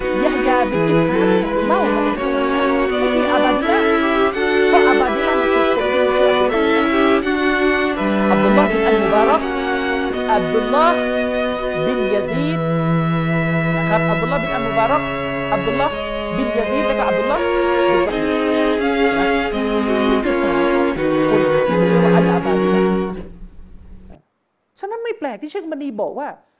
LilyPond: <<
  \new Staff \with { instrumentName = "violin" } { \time 4/4 \tempo 4 = 83 b'2. cis''4 | d''4 e''4 fis''4 e''4 | d''4 e''4 fis''4 e''4~ | e''4 fis''4 dis''2~ |
dis''4 e''2.~ | e''2 dis''2 | cis''4 dis''4 f''4 dis''4 | cis''4 b'2 ais'4 | }
  \new Staff \with { instrumentName = "violin" } { \time 4/4 fis'4 gis'8 a'8 b'4 fis'4~ | fis'4 e'4 a'4 b'4~ | b'4 a'8 g'8 fis'4 b'4 | a'8 g'8 fis'2. |
b'1 | cis''2. c''4 | ais'4 gis'2~ gis'8 fis'8 | f'4 fis'4 gis'4 fis'4 | }
  \new Staff \with { instrumentName = "viola" } { \time 4/4 dis'4 e'4. d'8 cis'4 | b8 d'8 a'8 g'8 fis'4 g'4 | fis'4 e'4 d'2 | cis'2 b2 |
fis'4 gis'2.~ | gis'1 | f'4 dis'4 cis'4 c'4 | cis'4 dis'4 cis'2 | }
  \new Staff \with { instrumentName = "cello" } { \time 4/4 b4 e8 fis8 gis4 ais4 | b4 cis'4 d'4 e'4 | b4 cis'4 d'4 g4 | a4 ais4 b2~ |
b4 e2. | cis2 gis2 | ais4 c'4 cis'4 gis4 | ais4 dis4 f4 fis4 | }
>>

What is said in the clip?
ยะฮยาบินอิสฮากเนี่ยเล่ามาจากอิบนุลฮิอะไม่ใช่อาบาดิละเพราะอาบาดิละมันคือคนที่มีชื่ออับดุลลอฮ์นั่นแหละอับดุลลอฮ์บินอัลมุบารักอับดุลลอฮ์บินยาซีดนะครับอับดุลลอฮ์บินอัลมุบารักอับดุลลอฮ์บินยาซีดแล้วก็อับดุลลอฮ์บินวะฮบินใช่ไหมนี่คือสามคนที่ถูกเรียกว่าอัลอาบาดิละฉะนั้นไม่แปลกที่เชคมันีบอกว่า